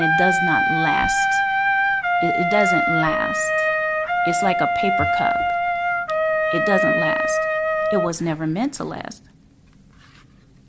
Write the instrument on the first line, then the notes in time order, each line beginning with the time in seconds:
trumpet
0.00 G5
2.02 F5
3.04 D#5
4.07 F5
6.07 D#5